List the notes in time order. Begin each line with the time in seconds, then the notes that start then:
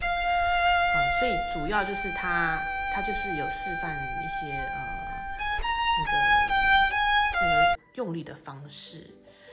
0.01 F5
1.71 G5
5.38 G#5
5.62 A#5
6.06 G#5
6.49 G5
6.91 G#5
7.33 F5